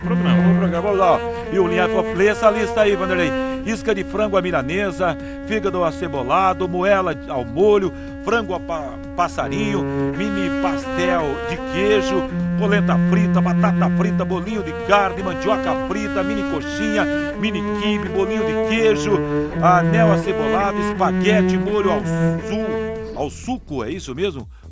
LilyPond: \new Staff \with { instrumentName = "cello" } { \time 4/4 \tempo 4 = 83 f4 ais4 a4 ais4 | c'4 cis'2.~ | cis'1~ | cis'4 cis4 cis'4 c'8 ais8 |
c'4 f2. | ais4 c'4 cis'4 d'4 | gis4 a4 d4 e4 | a8 gis8 fis4 gis8 e8 a4 | }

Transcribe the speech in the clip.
programa. Acabou o programa. Vamos lá. ó. E o Linha falou, lê essa lista aí, Vanderlei. Isca de frango à milanesa, fígado acebolado, moela ao molho, frango a pa- passarinho, mini pastel de queijo, polenta frita, batata frita, bolinho de carne, mandioca frita, mini coxinha, mini quibe, bolinho de queijo, anel acebolado, espaguete, molho ao sul, ao suco, é isso mesmo?